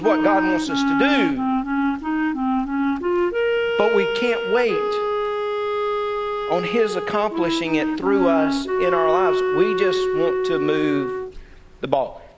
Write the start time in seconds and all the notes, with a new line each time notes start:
0.00 D#4
0.66 C#4
1.33 C4
1.63 C#4
2.01 D#4
2.34 C4
2.65 C#4
3.00 F4
3.31 A#4
4.67 G#4
7.31 E4
7.63 D#4
8.00 C#4
8.64 F#4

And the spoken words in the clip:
what God wants us to do, but we can't wait on His accomplishing it through us in our lives. We just want to move the ball.